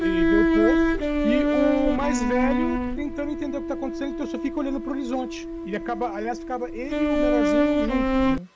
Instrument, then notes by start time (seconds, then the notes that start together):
viola
0.00 E4
0.99 D4
2.00 B3
2.96 E4
6.89 D4
7.88 C4